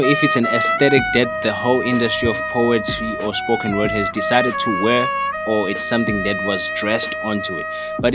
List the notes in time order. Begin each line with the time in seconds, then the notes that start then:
0.01 D#5
0.42 E5
0.78 F#5
1.22 D#5
3.32 F#5
3.71 E5
4.16 D#5
4.52 C#5
5.32 D#5